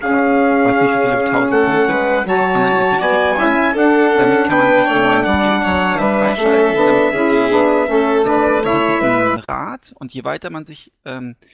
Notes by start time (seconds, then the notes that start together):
0.00 C#4 G#4 F5
1.50 A3 A4 F#5
1.87 G#3 B4
2.24 F#3 F#4 C#5 A5
2.99 B3 D5 G#5
3.35 C#4 E4 E5
3.72 D4 A4 F#5
4.14 C#4
4.48 B3 B4 G5
4.85 A3 C#5
5.22 G3 D5 F#5
5.62 F#3 C#5
5.98 G3 B4 E5
6.36 A3 C#4 A4
6.74 B3 D4
7.12 C#4 E4 G#4
7.49 B3 D4
7.86 A3 C#4 A4
8.24 D4 B4 D5
8.63 E4 C#5 E5
9.00 G#3 B4